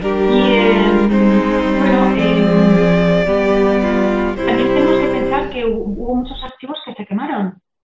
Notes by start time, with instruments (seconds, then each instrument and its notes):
0.00 cello G3, viola D4, violin G4 A#4
0.56 violin F4
1.08 cello G#3, viola C4, violin D#4 C5
1.63 cello G3
2.16 cello F3, violin G#4 D5
3.26 cello G3, viola B3, violin G4
3.82 violin F4
4.35 cello C3, viola G3, violin E4 C5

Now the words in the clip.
Y em, bueno, em, también tenemos que pensar que hubo, muchos archivos que se quemaron.